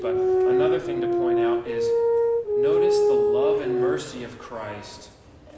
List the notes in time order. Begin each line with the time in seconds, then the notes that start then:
0.00 F#4
0.83 F4
1.65 A#4
2.44 G#4
3.61 F#4